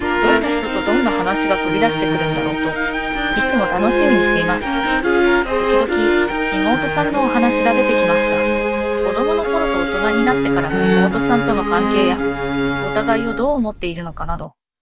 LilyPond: <<
  \new Staff \with { instrumentName = "oboe" } { \time 4/4 \tempo 4 = 143 ais'4 f''2 g''4~ | g''2~ g''8 f''8 g''4~ | g''4 gis''2 g''4 | f''4 dis''4 f''4 g''4~ |
g''4 gis''2.~ | gis''4. dis''4 f''4.~ | f''4. fis''4 f''4 dis''8~ | dis''4 f''2. | }
  \new Staff \with { instrumentName = "violin" } { \time 4/4 f'4 ais'2.~ | ais'1 | c''2. ais'4 | gis'8 ais'8 c''4 ais'2~ |
ais'4 c''2.~ | c''2~ c''8 cis''4 gis'8~ | gis'4. a'4 gis'4.~ | gis'1 | }
  \new Staff \with { instrumentName = "viola" } { \time 4/4 d'8 c'8 d'8 dis'8 f'8 d'8 dis'4~ | dis'1~ | dis'4 f'4. dis'8 cis'8 dis'8 | f'4 gis'4 f'4 dis'4~ |
dis'1~ | dis'8 gis'2. cis'8~ | cis'1 | c'4 cis'2. | }
  \new Staff \with { instrumentName = "cello" } { \time 4/4 ais8 a8 ais8 c'8 d'8 ais8 dis'4 | dis2 dis'4. d'8 | c'8 ais8 gis2 ais8 c'8 | cis'4 c'4 d'4 dis'4 |
dis4 gis2.~ | gis2~ gis8 cis'4.~ | cis'8 cis4 fis4 cis4 gis8~ | gis4 cis2. | }
>>